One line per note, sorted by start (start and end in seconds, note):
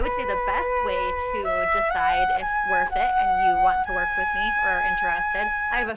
0.02 1.44 B4
1.44 1.90 E5
1.90 2.38 F#5
2.40 2.88 G#5
2.89 3.84 F#5
3.84 5.88 G#5